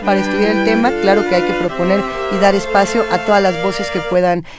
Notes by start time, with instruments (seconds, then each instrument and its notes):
0.00 cello G3, viola D4, violin B4 G5
0.42 viola E4
0.83 cello D4, viola F4, violin A4 F5
1.24 violin B4
1.68 cello C4, viola G4, violin C5 E5
2.11 cello A#3
2.50 cello A3, viola A4, violin F5
3.33 cello A#3, viola A#4, violin D5